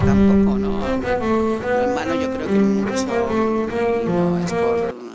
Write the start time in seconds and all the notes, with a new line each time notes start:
0.00 G3
0.81 C4
1.02 B3
1.20 A3
1.62 B3
2.03 C4
2.46 G3
2.88 C4
3.07 A#3
3.28 A3
3.69 A#3
4.06 F3
4.48 A#3